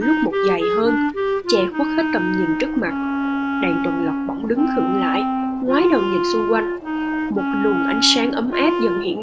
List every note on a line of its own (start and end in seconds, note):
0.00 0.28 D#4
0.30 0.58 G4
0.58 0.83 G#4
0.83 1.11 D4
1.13 1.42 G4
1.44 1.70 F4
1.70 2.83 D#4
2.84 4.52 C#4
4.52 5.66 C4
5.66 6.79 F4
6.81 7.33 D#4
7.33 8.46 C#4
8.49 9.06 F4